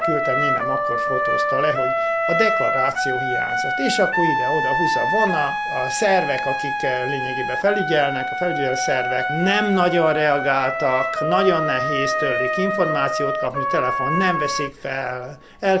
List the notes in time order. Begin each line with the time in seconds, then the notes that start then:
0.00 E5
0.59 D5
1.75 E5
2.95 F#5
4.12 A5
5.28 G#5
7.65 F#5
10.59 E5
11.15 D#5
13.53 C#5